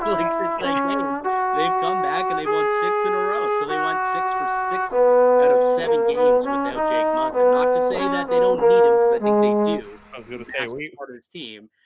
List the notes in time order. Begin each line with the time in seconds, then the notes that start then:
0.00 E4
0.62 C#4
1.24 F#4
2.45 G#4
3.68 F#4
4.91 B3
5.83 A#3
6.13 B3
6.43 C#4
6.74 D#4
7.32 B3
7.98 C#4
8.27 B3
8.59 A#3
9.19 G#3